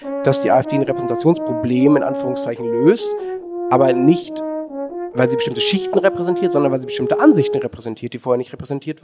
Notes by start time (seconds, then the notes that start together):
0.02 C#4
0.63 D#4
0.86 F4
1.31 D#4
1.69 C#4
2.56 A#4
2.98 G#4
3.19 F#4
3.41 F4
4.25 D#4
4.67 C#4
4.90 F4
5.13 A#4
5.53 G#4
5.73 F#4
5.94 F4
6.81 G#4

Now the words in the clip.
dass die AfD ein Repräsentationsproblem in Anführungszeichen löst, aber nicht, weil sie bestimmte Schichten repräsentiert, sondern weil sie bestimmte Ansichten repräsentiert, die vorher nicht repräsentiert